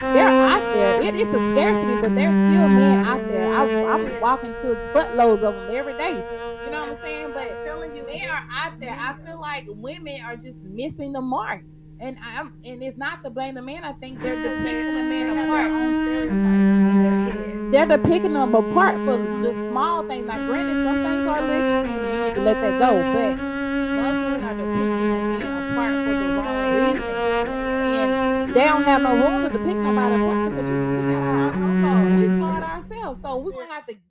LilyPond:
\new Staff \with { instrumentName = "cello" } { \time 4/4 \tempo 4 = 59 c'8 ais8 gis4 g4 a4 | ais1 | dis1~ | dis2 dis'2 |
g4 gis2. | cis'4 c'8 ais8 c'4 cis'4 | gis4 cis'4 c'8 ais8 c'4 | cis'4 gis4 cis4 fis4 | }